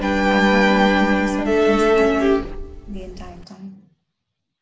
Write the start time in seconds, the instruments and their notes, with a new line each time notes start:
0.00 cello G3, viola D4, violin B4 G5
1.44 cello A3, violin A4 E5
1.94 viola C#4
2.19 violin G4